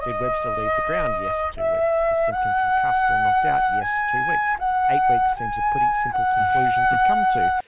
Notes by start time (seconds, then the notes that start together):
0.00 D#5
1.56 E5
2.31 F#5
3.80 G#5
4.58 F#5
5.35 G#5
6.11 F#5